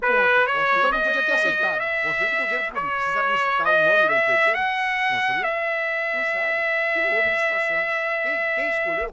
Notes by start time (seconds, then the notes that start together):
0.02 B4
0.46 C#5
0.92 D#5
1.79 E5
2.75 C#5
3.64 D#5
4.09 E5
4.54 F#5
5.43 E5